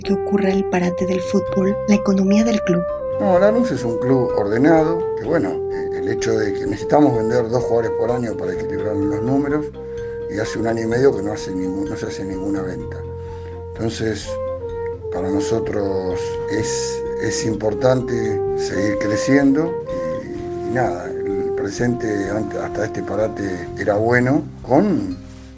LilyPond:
\new Staff \with { instrumentName = "horn" } { \time 4/4 \tempo 4 = 80 g'4 c''2 d''4 | c''4 b'4 a'4 g'4~ | g'4 a'4 ais'4 a'4~ | a'4 ais'2.~ |
ais'2. c''8 ais'8 | a'4 ais'2~ ais'8 gis'8 | g'4 c''4 ais'8 c''8 f'4 | g'4 f'2. | }